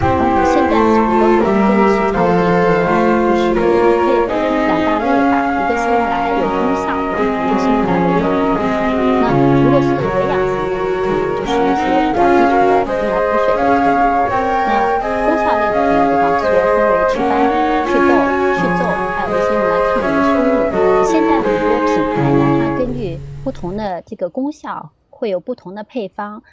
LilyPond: <<
  \new Staff \with { instrumentName = "flute" } { \time 4/4 \tempo 4 = 84 c''2 e''4 f''4~ | f''4 cis''4 dis''4 f''4~ | f''4 dis''2 cis''8 dis''8~ | dis''4 cis''2. |
fis''4 f''4 dis''4 f''4 | g''4 gis''4 f''4 dis''4 | fis''4 gis''2 dis''4 | e''4 dis''8 cis''8 c''4 cis''4 | }
  \new Staff \with { instrumentName = "flute" } { \time 4/4 g'4 a'4 ais'4 c''4~ | c''4 ais'4 gis'2 | ais'2 gis'4. ais'8 | gis'8 fis'8 f'4 ais'2~ |
ais'4 gis'8 ais'8 c''4 cis''4~ | cis''4 dis''4. cis''8 c''4 | cis''2. c''4 | cis''8 b'8 a'4 gis'2 | }
  \new Staff \with { instrumentName = "viola" } { \time 4/4 e'4. f'8 g'4 a'4 | f'2 dis'4 cis'4~ | cis'2 c'4 cis'4 | c'4 cis'4 fis'2 |
cis'8 dis'8 f'8 fis'8 gis'2 | ais'4 gis'2. | cis'8 dis'8 f'8 fis'8 gis'2~ | gis'4 fis'8 e'8 dis'4 e'4 | }
  \new Staff \with { instrumentName = "double bass" } { \time 4/4 c'8 b8 a4 g4 f4 | a4 ais4 c'4 cis'4 | ais4 fis4 gis8 fis8 f8 fis8 | gis4 cis4 fis4. gis8 |
ais8 c'8 cis'4 gis4 cis'4 | c'8 ais8 c'4 cis'4 gis4 | ais4 cis'4 f8 fis8 gis4 | cis'4 fis4 gis4 cis4 | }
>>